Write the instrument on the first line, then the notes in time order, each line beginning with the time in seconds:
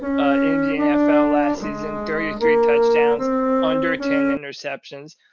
bassoon
0.00 C#4
0.77 D4
1.61 G#3
2.39 A#3
3.17 C4
3.99 C#4